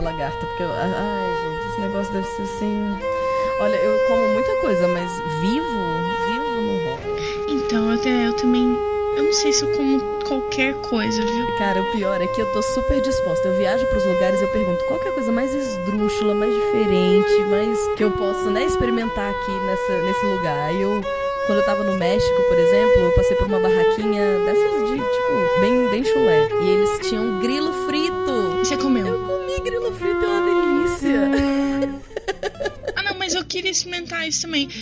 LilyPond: \new Staff \with { instrumentName = "violin" } { \time 4/4 \tempo 4 = 60 ais'2. c''4~ | c''4 ais'2 gis'4~ | gis'2. ais'4 | c''1 |
gis'2 fis'4 b'4~ | b'4 cis''4 b'4. a'8 | gis'4 b'4 a'8 gis'8 fis'4~ | fis'2 f'4 cis'4 | }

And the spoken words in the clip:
lagarta, porque eu, ai, gente, esse negócio deve ser assim. Olha, eu como muita coisa, mas vivo, vivo não rola. Então, eu, eu também. Eu não sei se eu como qualquer coisa, viu? Cara, o pior é que eu tô super disposta. Eu viajo pros lugares e eu pergunto qual que é a coisa mais esdrúxula, mais diferente, mais que eu posso, né, experimentar aqui nessa, nesse lugar. Aí eu. Quando eu tava no México, por exemplo, eu passei por uma barraquinha dessas de, tipo, bem, bem chulé. E eles tinham grilo frito. Você comeu? Eu comi grilo frito, é uma delícia. Ah, não, mas eu queria experimentar isso também.